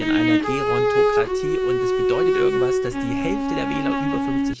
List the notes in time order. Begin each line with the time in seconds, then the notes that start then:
0.00 D#4
0.43 G#4
1.26 F#4
2.91 C#4